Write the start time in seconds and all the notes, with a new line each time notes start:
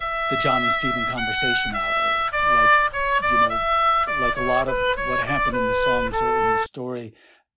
0.00 E5
1.16 F#5
1.73 E5
2.31 D5
2.92 C#5
3.21 D5
3.49 E5
4.06 D5
4.35 C#5
4.67 B4
4.96 C#5
5.26 D5
5.52 B4
6.12 A4